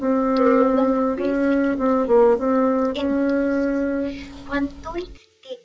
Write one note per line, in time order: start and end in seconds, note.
0.00 1.17 C4
1.17 1.77 C#4
1.78 2.07 C4
2.07 2.37 A#3
2.38 2.95 C4
2.95 4.14 C#4